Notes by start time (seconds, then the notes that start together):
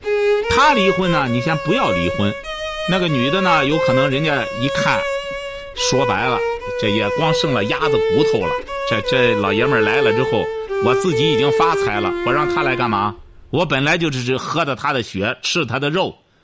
0.03 G#4
0.43 A#4
0.60 C#5
1.03 C5
1.25 C#5
2.43 D#5
3.07 C#5
3.70 C5
4.10 C#5
5.76 B4
6.18 A#4
6.59 B4
7.80 A4
8.41 B4
8.67 C#5
9.03 B4
9.44 A4
10.67 G4
11.10 A4
11.71 G4
11.93 F4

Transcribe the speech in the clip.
他离婚呢，你先不要离婚。那个女的呢，有可能人家一看，说白了，这也光剩了鸭子骨头了。这这老爷们儿来了之后，我自己已经发财了，我让他来干嘛？我本来就是喝的他的血，吃他的肉。